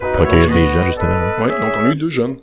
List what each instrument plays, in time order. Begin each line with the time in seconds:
0.00 tuba B3, trombone D#4, horn F#4, trumpet B4
0.22 trombone E4, trumpet C#5
0.47 trombone F#4, horn B4, trumpet D#5
0.95 trombone A4, trumpet B4, horn D#5
1.44 tuba C#4, trombone G#4, horn C#5, trumpet E5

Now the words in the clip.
Pour accueillir des jeunes, justement, oui. Oui, donc on a eu deux jeunes.